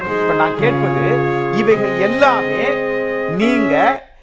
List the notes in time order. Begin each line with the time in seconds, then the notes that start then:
0.00 D#4 G#4 C5
0.06 G#3
0.58 C#3 F4 C#5
1.69 G#3 C4 D#5
3.39 C#4 E5